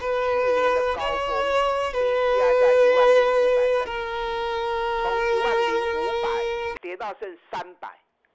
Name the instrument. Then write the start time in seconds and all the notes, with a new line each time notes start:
violin
0.00 B4
0.99 C#5
1.93 B4
3.85 A#4